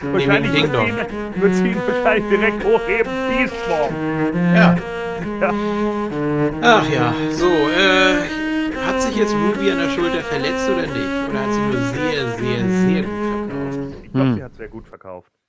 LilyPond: \new Staff \with { instrumentName = "cello" } { \time 4/4 \tempo 4 = 138 cis4 cis'8 b8 ais8 gis8 fis4 | b4 gis4 ais4 c'4 | ais4 dis4 f4 ais4 | gis2 d4 dis4~ |
dis4 dis'4 d'4 dis'4 | c'4 gis4 cis'4 c'8 ais8 | c'4 cis'4 gis4 cis'8 b8 | ais8 gis8 fis4 gis4 cis4 | }